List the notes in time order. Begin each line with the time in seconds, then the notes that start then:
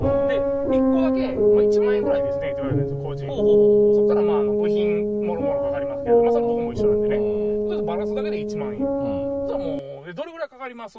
0.02 C#4
0.67 C4
1.35 G#3
2.02 C#4
2.70 C#3
3.36 G#3
5.39 C#4
6.06 A#3
6.77 G#3
8.78 C#4